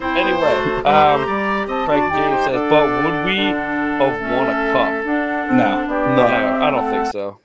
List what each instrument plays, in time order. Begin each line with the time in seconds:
0.00 bassoon C4, clarinet E4, oboe C5, flute G5
0.21 bassoon B3
0.40 bassoon A3, clarinet F#4, flute A5
0.84 bassoon G3, clarinet G4, oboe B4, flute A#5
1.05 bassoon A3, oboe C5
1.26 bassoon G3, oboe D5
1.67 bassoon C4, oboe D#5, flute A5
1.88 bassoon D4, clarinet F#4, oboe D5
2.09 bassoon D#4, clarinet G4, flute G5
2.31 oboe C5
2.50 bassoon D4, clarinet A4, oboe D5, flute F#5
3.35 bassoon D3, clarinet D4, oboe A4
4.19 bassoon A3, clarinet C#4, flute E5
5.04 bassoon D4, clarinet D4, flute F#5
5.47 bassoon C4
5.86 bassoon B3, oboe G4, flute D5
6.27 clarinet C4, bassoon C4, flute E5
6.68 bassoon A3, oboe A4, flute F#5